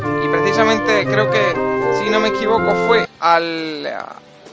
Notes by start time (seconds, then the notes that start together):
0.00 D3 F4 A4 D5
0.51 D4
0.80 B4
1.01 C3 G4 C5 D#5
1.27 F4 D5
1.52 C4 D#4 G4 C5
1.80 A#3 D4
2.04 A3 C4 F4
2.27 G3 G4
2.56 F3 A4 F5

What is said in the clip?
y precisamente creo que, si no me equivoco, fue al,